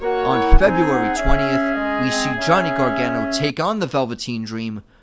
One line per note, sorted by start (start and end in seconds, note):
0.00 0.59 A#3
0.00 0.29 F#4
0.00 0.59 C#5
0.00 0.58 F#5
0.29 0.58 E4
0.58 1.16 C4
0.58 1.19 D#4
0.58 3.50 G#4
0.58 0.87 G#5
0.90 1.16 F#5
1.16 1.75 C#4
1.16 2.06 C#4
1.16 1.74 E5
1.74 2.34 G#3
1.74 2.33 D#5
2.06 2.36 C4
2.35 3.50 C#3
2.35 3.50 C#4
2.35 3.50 E5